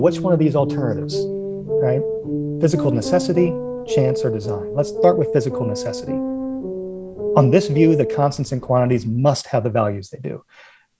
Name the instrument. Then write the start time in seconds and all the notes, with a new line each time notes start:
tuba
0.00 E3
0.59 D3
1.10 G3
1.67 A3
2.24 D3
2.73 D4
3.03 C4
3.33 B3
3.86 A3
4.43 G#3
4.94 A3
5.49 B3
6.06 C4
6.61 F#3
7.17 G#3
7.72 A3